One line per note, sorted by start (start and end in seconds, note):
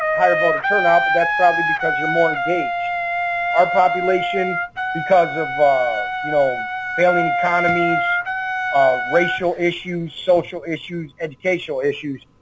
0.00 0.59 D#5
0.63 1.19 G5
1.19 1.78 G#5
1.79 2.34 F#5
2.34 4.70 F5
4.75 7.06 F#5
7.06 8.24 F5
8.25 9.42 F#5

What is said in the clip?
higher voter turnout, but that's probably because you're more engaged. Our population, because of uh, you know failing economies, uh, racial issues, social issues, educational issues,